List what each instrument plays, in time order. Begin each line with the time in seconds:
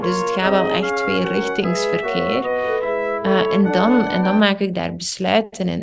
0.00 tuba A#3, trombone F4, horn A#4, trumpet C#5
0.38 trombone D#4, horn G#4, trumpet D#5
0.45 tuba C4
0.79 tuba C#4, trombone C#4, trumpet F5
1.20 tuba F#3, horn A#4, trumpet F#5
1.61 tuba G#3, trombone G#4, horn B4, trumpet E5
2.01 tuba A#3, trombone F#4, horn C#5
2.40 tuba B3, horn B4, trumpet D#5
2.64 tuba A3
2.81 tuba G#3, trombone E4, trumpet E5
3.21 tuba A3, horn A4, trumpet C#5
3.63 trombone D4, tuba D4, trumpet F#5
3.82 tuba C#4
4.03 tuba B3, horn B4
4.23 trumpet G5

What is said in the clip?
Dus het gaat wel echt twee richtingsverkeer. Uh, en, dan, en dan maak ik daar besluiten in.